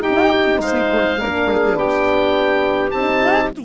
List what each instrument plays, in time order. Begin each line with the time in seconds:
0.00 bassoon D#4, horn D#4, clarinet G4, oboe G5
0.60 bassoon G#3, clarinet C5, oboe F5
1.18 bassoon A#3, horn D4, clarinet A#4
1.51 clarinet G#4
1.74 bassoon B3, clarinet G4, oboe G5
2.90 bassoon C4, horn D#4, oboe A5